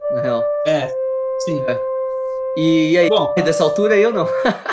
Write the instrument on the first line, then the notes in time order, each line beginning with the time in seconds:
horn
0.00 D5
0.78 C5
2.99 D5
4.11 C5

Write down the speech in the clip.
Na real. É, sim. É. E, e aí, Bom, dessa altura aí ou não?